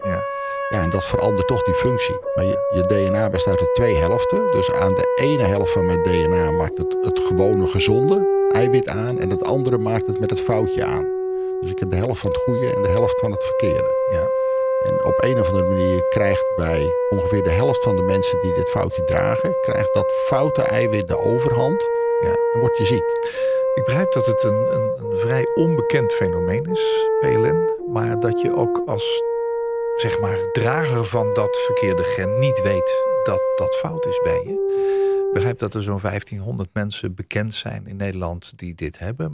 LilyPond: \new Staff \with { instrumentName = "horn" } { \time 4/4 \tempo 4 = 54 cis''4 b'4 cis''4 b'4~ | b'4 ais'4 fis'4 g'4 | fis'2. b'4 | c''2. b'4~ |
b'4 c''2 ais'4~ | ais'4 c''4. ais'4. | a'4 f'4 ais'2 | b'4 c''4. b'8 g'4 | }